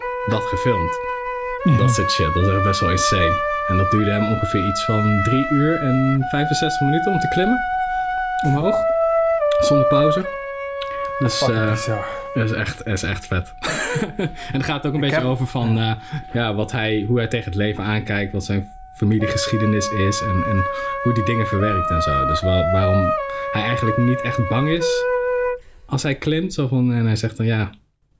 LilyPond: \new Staff \with { instrumentName = "flute" } { \time 4/4 \tempo 4 = 75 b'2 cis''4 d''4~ | d''4 e''2~ e''8. fis''16~ | fis''2~ fis''8. e''4 d''16~ | d''8. cis''2. fis''16~ |
fis''1~ | fis''1 | cis''2. dis''4 | e''8 dis''8 cis''2 b'4 | }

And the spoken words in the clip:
dat gefilmd. Ja. Dat soort shit. Dat is echt best wel insane. En dat duurde hem ongeveer iets van 3 uur en 65 minuten om te klimmen. Omhoog. Zonder pauze. Dus uh, is echt, is echt vet. en het gaat ook een ik beetje heb... over van uh, ja, wat hij, hoe hij tegen het leven aankijkt. Wat zijn familiegeschiedenis is. En, en hoe die dingen verwerkt en zo. Dus waar, waarom hij eigenlijk niet echt bang is als hij klimt. Zo van, en hij zegt dan ja,